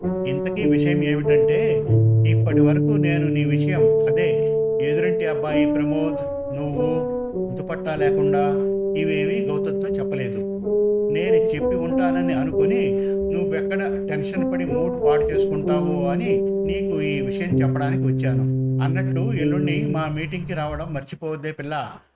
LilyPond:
\new Staff \with { instrumentName = "tuba" } { \time 4/4 \tempo 4 = 96 fis4 d4 a4 a,4 | d2 a2~ | a8. d'4 cis'4 b4 fis16~ | fis8. g2.~ g16~ |
g4 gis4 a8 b8 c'4 | g2. c'8 b8 | a8 g8 f4 g2 | c2. d4 | }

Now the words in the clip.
ఇంతకీ విషయం ఏమిటంటే ఇప్పటి వరకు నేను నీ విషయం అదే ఎదురింటి అబ్బాయి ప్రమోద్ నువ్వు దుపట్టా లేకుండా ఇవేవి గౌతమ్తో చెప్పలేదు. నేను చెప్పి ఉంటానని అనుకొని నువ్వెక్కడ టెన్షన్ పడి మూడ్ పాడు చేసుకుంటావో అని నీకు ఈ విషయం చెప్పడానికి వచ్చాను. అన్నట్లు ఎల్లుండి మా మీటింగ్కి రావడం మర్చిపోవద్దే పిల్ల